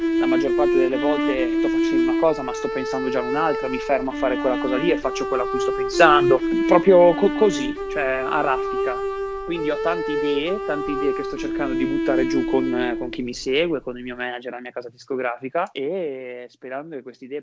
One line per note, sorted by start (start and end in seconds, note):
0.00 0.45 E4
0.45 0.90 F4
0.92 1.36 D4
1.36 2.26 E4
2.26 4.07 A4
4.11 5.02 D4
5.02 5.93 G4
5.93 6.38 F4
6.39 6.85 E4
6.85 7.76 D4
7.76 9.54 G4
9.54 10.45 A4
10.45 11.36 G4
11.36 13.18 E4